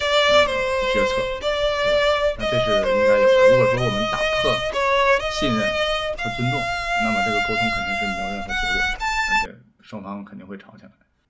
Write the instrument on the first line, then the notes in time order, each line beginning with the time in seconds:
violin
0.00 D5
0.46 C5
1.41 D5
2.40 D#5
2.83 C5
3.77 D#5
4.73 C#5
5.19 D#5
6.18 F5
8.48 F#5
8.99 A5